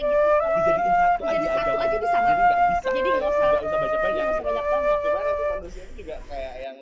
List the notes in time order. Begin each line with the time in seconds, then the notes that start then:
0.00 D5
0.39 E5
0.77 F5
1.20 E5
2.00 F5
2.84 C5
3.20 D5
3.61 D#5
4.43 D5